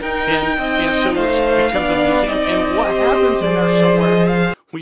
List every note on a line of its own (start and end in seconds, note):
0.00 0.57 D#4
0.00 1.72 D#4
0.00 0.57 A#4
0.00 1.14 G5
0.57 1.14 C4
0.57 1.14 D#5
1.14 1.72 A3
1.14 1.70 C5
1.14 2.28 F5
1.73 2.27 B3
1.73 2.25 D4
1.73 2.86 D5
2.25 3.40 C4
2.25 2.82 D#4
2.25 3.41 D#5
2.85 3.41 G4
2.85 4.54 C5
3.40 4.53 F3
3.40 4.54 G#4
3.40 3.97 D5
3.99 4.27 D#5
4.27 4.54 F5